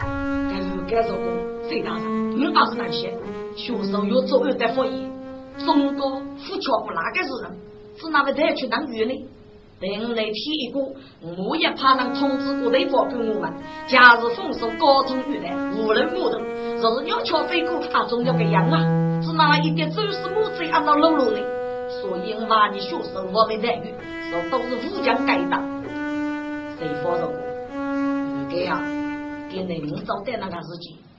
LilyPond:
\new Staff \with { instrumentName = "double bass" } { \time 4/4 \tempo 4 = 65 cis'4 ais4 a4 ais8 gis8 | g4 c'4 cis'4 gis4~ | gis1~ | gis8. cis'2 dis'4 e'16~ |
e'16 dis'8 cis'8 b8 ais4 b4 e16~ | e4.~ e16 b2~ b16~ | b2 e'4 cis'4 | d'4 b4 cis'4 d'4 | }